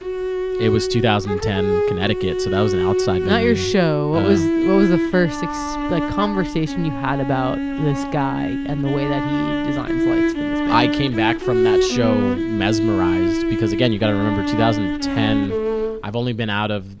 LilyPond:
\new Staff \with { instrumentName = "viola" } { \time 4/4 \tempo 4 = 120 fis'2~ fis'8 gis'16 a'16 gis'4 | fis'1~ | fis'16 e'2 d'4.~ d'16~ | d'4~ d'16 cis'2~ cis'8.~ |
cis'4.~ cis'16 d'2 e'16~ | e'8. d'4. e'8 fis'4 b16~ | b8. e'2.~ e'16 | d'2 cis'4 a4 | }